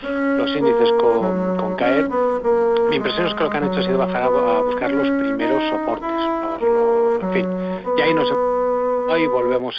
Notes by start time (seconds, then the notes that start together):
0.02 C#4
0.60 A#3
1.20 F#3
1.79 C#4
2.09 B3
2.43 A#3
2.98 G#3
3.61 F#3
4.20 B3
4.80 C#4
5.38 D#4
6.01 E4
6.60 A#3
7.21 F#3
7.83 B3